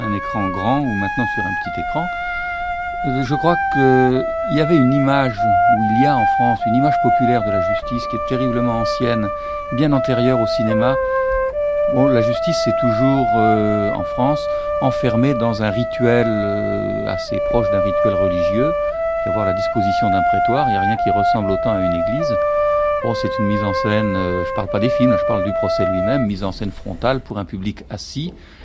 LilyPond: \new Staff \with { instrumentName = "flute" } { \time 4/4 \tempo 4 = 73 cis''4 gis''4 f''2 | g''4 e''4. f''8 g''4 | f''4 e''8 d''2~ d''8 | e''4 c''4 d''4 e''4 |
f''8 e''8 d''2 e''4~ | e''4 d''2 e''4 | f''4 g''8 f''8 e''4 d''4 | c''2 d''4 e''4 | }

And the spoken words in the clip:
un écran grand ou maintenant sur un petit écran. Euh, je crois qu'il y avait une image, ou il y a en France, une image populaire de la justice qui est terriblement ancienne, bien antérieure au cinéma, Bon, la justice, c'est toujours, euh, en France, enfermée dans un rituel euh, assez proche d'un rituel religieux, avoir la disposition d'un prétoire. Il n'y a rien qui ressemble autant à une église. Bon, c'est une mise en scène, euh, je ne parle pas des films, je parle du procès lui-même, mise en scène frontale pour un public assis.